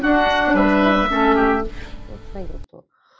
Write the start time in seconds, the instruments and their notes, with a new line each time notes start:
0.00 clarinet D4, bassoon D4, oboe F#4 F#5
0.53 bassoon G3, oboe B4 E5
1.07 bassoon A3, clarinet C#4, oboe A4
1.35 oboe G4